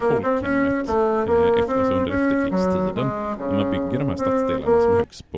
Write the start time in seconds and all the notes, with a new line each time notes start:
0.00 A#3
0.22 C4
0.41 C#4
0.87 A3
1.26 A#3
1.67 C4
2.08 C#4
2.50 F#3
2.95 G#3
3.37 C#3
4.17 C4
4.65 A#3